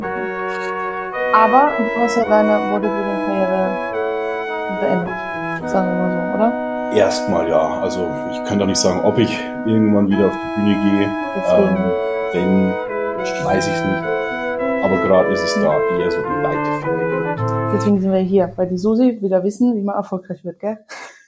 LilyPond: <<
  \new Staff \with { instrumentName = "trumpet" } { \time 4/4 \tempo 4 = 107 cis''2 dis''4 e''4 | fis''4 gis''2 fis''4~ | fis''4 gis''4 fis''2~ | fis''1~ |
fis''2 gis''2~ | gis''4 fis''2 b'8 fis''8 | g''4 fis''4 e''4 d''4 | c''8 b'8 c''4 b'4 a'4 | }
  \new Staff \with { instrumentName = "horn" } { \time 4/4 ais'2 b'4 ais'4 | b'2 cis''2 | b'1~ | b'1~ |
b'1 | cis''2 b'2~ | b'4 c''8 b'4 a'8 b'4 | a'2 gis'4 e'4 | }
  \new Staff \with { instrumentName = "trombone" } { \time 4/4 fis'2. e'4 | fis'4 e'2. | dis'4 e'4 dis'2~ | dis'1~ |
dis'2 e'2~ | e'2 dis'4 e'4~ | e'1~ | e'4 f'8 d'8 b8 c'16 d'16 c'4 | }
  \new Staff \with { instrumentName = "tuba" } { \time 4/4 fis2 b4 cis'4 | dis'4 e'8 dis'8 cis'8 b8 a4~ | a8 gis8 fis8 e8 b2~ | b1~ |
b2 e'4 dis'4 | cis'8 b8 a2 gis8 fis8 | e4 a8 b8 c'4 gis4 | a4 d4 e4 a,4 | }
>>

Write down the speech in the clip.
Okay. Aber du hast ja deine Bodybuilding-Karriere beendet, sagen wir mal so, oder? Erstmal ja. Also ich kann doch nicht sagen, ob ich irgendwann wieder auf die Bühne gehe. Ähm, wenn, weiß ich es nicht. Aber gerade ist es da eher so in weite Ferne gerückt. Deswegen sind wir hier, weil die Susi wieder wissen, wie man erfolgreich wird, gell?